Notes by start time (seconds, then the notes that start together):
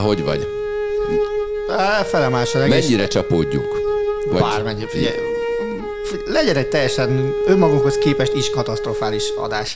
0.00 G#4
1.95 A#4
2.92 G#4
4.83 A#4
5.79 G#4